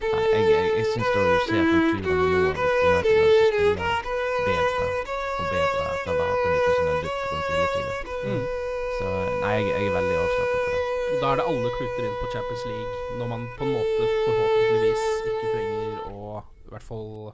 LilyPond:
\new Staff \with { instrumentName = "violin" } { \time 4/4 \tempo 4 = 119 a'2 b'4 e'4 | fis'4 b'4 a'4 gis'8 ais'8 | b'2 cis''2 | b'2 cis''2 |
b'1~ | b'1~ | b'2. a'4~ | a'1 | }